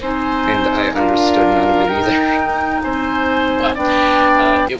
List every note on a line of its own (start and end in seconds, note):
0.00 0.93 C4
0.00 0.96 D#4
0.00 0.93 C5
0.00 0.94 G#5
0.93 1.87 D4
0.93 1.89 F4
0.93 2.81 A#4
0.93 1.87 F5
1.87 2.81 D#4
1.87 3.75 D#4
1.87 2.81 G5
2.82 3.76 C4
2.82 3.74 C5
2.82 3.75 G#5
3.74 4.69 B3
3.74 4.69 D4
3.74 4.68 D5
3.74 4.69 G5